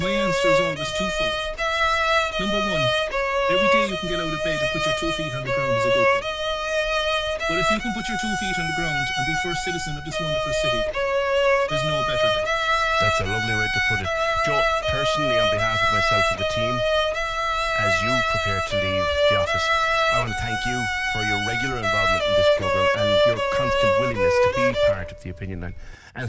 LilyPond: \new Staff \with { instrumentName = "violin" } { \time 4/4 \tempo 4 = 77 cis''4 dis''4 e''4 dis''4 | cis''4 dis''2 cis''4 | dis''4. e''8 fis''2~ | fis''4 dis''4 cis''4 dis''4 |
e''4 fis''4 e''4 dis''4 | e''4 dis''4 e''2 | d''4 e''4 fis''2 | e''8 d''8 cis''8 d''8 cis''4 b'8 cis''16 d''16 | }